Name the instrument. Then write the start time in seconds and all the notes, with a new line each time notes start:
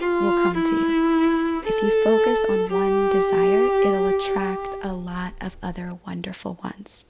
violin
0.00 F4
0.54 E4
1.64 A4
2.69 G4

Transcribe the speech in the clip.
will come to you. If you focus on one desire, it'll attract a lot of other wonderful ones.